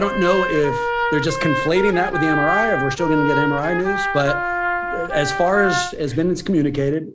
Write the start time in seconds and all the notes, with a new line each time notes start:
0.00 C5
0.62 A#4
1.27 C5
1.73 A#4
1.92 G#4
2.11 G4
2.98 A#4
3.61 G#4
3.83 G4
4.24 F4
5.09 G4
5.51 F4